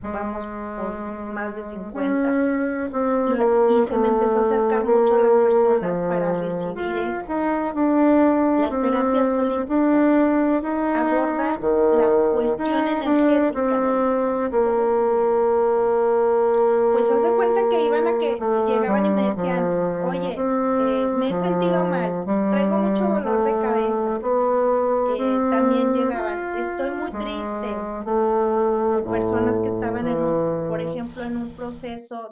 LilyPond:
\new Staff \with { instrumentName = "bassoon" } { \time 4/4 \tempo 4 = 62 gis2 cis'4 c'8 ais8 | a4 ais4 f4 f'8 dis'8 | d'4 c'4 d'4 dis'4 | dis4 dis'8 d'8 c'4 ais4~ |
ais2. a8 g8 | f4 c'4 f4 g4 | a4 b4 c'4 f'4 | gis4 a4 a,4 e4 | }